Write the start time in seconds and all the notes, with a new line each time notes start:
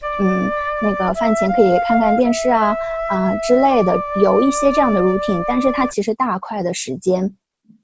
0.01 D5
1.14 E5
1.47 F5
2.23 E5
3.69 D5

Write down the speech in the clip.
嗯那个饭前可以看看电视啊啊之类的，有一些这样的 routine。但是它其实大块的时间。